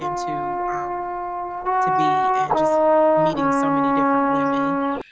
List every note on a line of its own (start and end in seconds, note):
0.00 1.65 F4
1.65 2.48 F#4
2.53 3.33 D#4
3.33 5.00 C#4